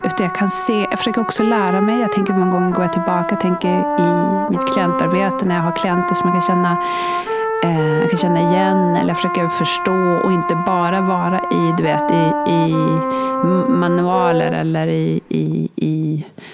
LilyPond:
\new Staff \with { instrumentName = "trombone" } { \time 4/4 \tempo 4 = 132 fis'2. gis'4~ | gis'4 fis'4 e'2 | d'2 c'2 | e'4 f'2. |
a'4 ais'4 d'2 | f'1~ | f'2 d'2 | c'2. b4 | }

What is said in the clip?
Utan jag kan se, jag försöker också lära mig. Jag tänker många gånger går jag tillbaka, jag tänker i mitt klientarbete när jag har klienter som jag kan känna eh, jag kan känna igen eller jag försöker förstå och inte bara vara i, du vet, i, i manualer eller i, i, i,